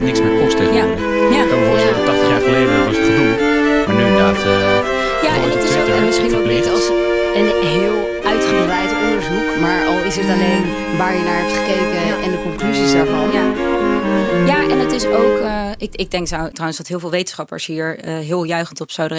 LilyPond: <<
  \new Staff \with { instrumentName = "violin" } { \time 4/4 \tempo 4 = 124 a'2 b'4 c''4 | d''4 e''8 f''8 g''4 f''8 e''8 | d''4 g''4 e''4 f''4~ | f''4 d''2.~ |
d''4 dis''4 f''4 g''4~ | g''4 ais''4 gis''2~ | gis''2 f''4 dis''4 | cis''2. c''4 | }
  \new Staff \with { instrumentName = "violin" } { \time 4/4 e'2 b'4. a'8 | g'2 a'2 | b'4 d''4 c''2~ | c''4 ais'2.~ |
ais'4 g'4 ais'2~ | ais'2 c''2~ | c''2 gis'4. fis'8 | f'4 dis'8 f'8 g'4 gis'4 | }
  \new Staff \with { instrumentName = "viola" } { \time 4/4 c'2 e'2 | d'4 c'8 d'8 e'4 d'4 | g'2. f'4~ | f'1~ |
f'4 dis'4 d'4 dis'4~ | dis'1~ | dis'2 cis'4 c'4 | cis'8 c'8 ais4 dis'2 | }
  \new Staff \with { instrumentName = "cello" } { \time 4/4 a,4 a4 gis4 a4 | b4 c'4 cis'4 d'4 | g4 b4 c'8 ais8 a4~ | a4 ais2.~ |
ais4 c'4 ais4 dis'4~ | dis'4 g4 gis2~ | gis2 cis4 gis4 | ais8 gis8 g8 f8 dis4 gis4 | }
>>